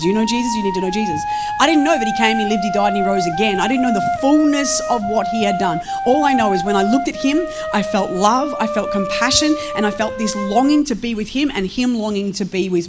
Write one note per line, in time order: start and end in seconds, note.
0.00 0.83 A#5
0.83 1.66 G#5
1.66 2.48 G5
2.48 3.31 F5
3.31 3.73 G5
3.74 4.16 F5
4.16 4.99 D#5
5.00 5.83 F5
5.85 6.64 G5
6.64 7.06 F5
7.10 8.33 D#5
8.33 10.00 D5
10.00 10.83 C5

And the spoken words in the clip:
Do you know Jesus? You need to know Jesus. I didn't know that he came, he lived, he died, and he rose again. I didn't know the fullness of what he had done. All I know is when I looked at him, I felt love, I felt compassion, and I felt this longing to be with him and him longing to be with